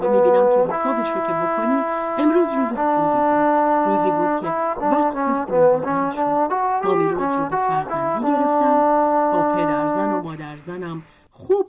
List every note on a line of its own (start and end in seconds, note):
0.00 0.68 B3
0.70 2.75 E4
2.76 4.42 D4
4.42 4.76 E4
4.79 5.13 D4
5.13 5.47 C#4
5.48 5.82 B3
5.83 6.15 C#4
6.15 6.49 D4
6.49 6.82 F#4
6.82 7.16 G4
7.18 7.51 C#4
7.51 7.85 F#4
7.89 8.21 E4
8.21 10.26 D4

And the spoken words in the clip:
و می‌بینم که حسابش رو که بکنی امروز روز خوبی بود. روزی بود که وقف خونوادم شد. مامی روز رو به فرزندی گرفتم با پدرزن و مادرزنم خوب